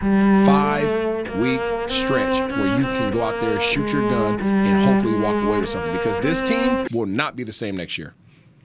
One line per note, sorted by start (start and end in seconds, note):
0.01 0.62 G3
0.62 1.25 A3
1.28 1.89 A#3
1.89 2.50 C4
2.50 2.81 C#4
2.81 3.12 C4
3.12 3.75 A#3
3.76 4.38 G#3
4.40 5.03 G3
5.03 5.63 G#3
5.63 6.22 A#3
6.22 6.85 C4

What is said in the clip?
Five week stretch where you can go out there, shoot your gun, and hopefully walk away with something because this team will not be the same next year.